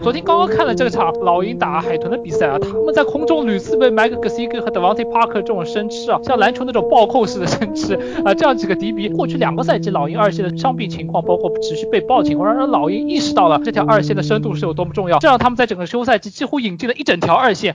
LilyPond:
\new Staff \with { instrumentName = "tuba" } { \time 4/4 \tempo 4 = 131 f8 g8 a8 f8 ais4 f4 | ais4 a8 g8 a4 ais4 | a4 ais2.~ | ais4.~ ais16 b4 ais4 b16~ |
b16 cis'8 dis'8 b8 e'2 e16~ | e1~ | e8 a2 d'4.~ | d'2 d2 | }